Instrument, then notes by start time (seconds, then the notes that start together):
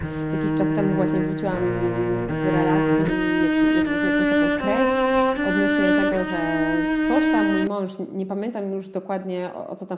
cello
0.02 D#3
1.53 A#2
2.29 D#3
3.08 D#4
3.85 D4
4.59 C4
5.36 D4
6.15 D#4